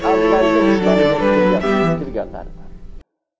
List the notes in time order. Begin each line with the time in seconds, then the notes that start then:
0.00 A3 E4 A4 C#5
0.39 E4 A4
0.60 G3
0.78 F#3 D4 D5
1.03 D3
1.20 G3 B4
1.38 F#3
1.60 G3 B3 G4 E5
1.81 E3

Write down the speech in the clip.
avvalda islomga kirganlik kirganlaridan.